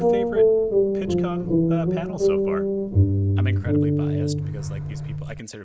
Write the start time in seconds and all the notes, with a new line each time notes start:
0.00 A#3
0.34 A3
0.71 G3
1.08 F3
1.49 E3
1.85 F#3
2.19 G3
2.93 G2
3.66 D3